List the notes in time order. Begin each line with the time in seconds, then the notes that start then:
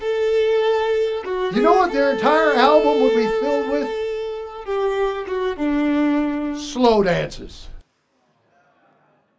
0.00 A4
1.24 F#4
1.53 G#4
1.88 A4
4.64 G4
5.27 F#4
5.56 D4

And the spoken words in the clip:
You know what their entire album would be filled with? Slow dances.